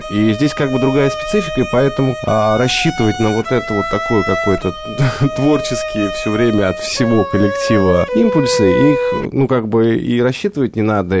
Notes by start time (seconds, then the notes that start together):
0.00 D#5
2.28 F#5
3.44 E5
4.60 D#5
6.95 C#5
8.08 B4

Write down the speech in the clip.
И здесь как бы другая специфика, и поэтому а, рассчитывать на вот это вот такое какое-то творческие все время от всего коллектива импульсы, их, ну, как бы и рассчитывать не надо,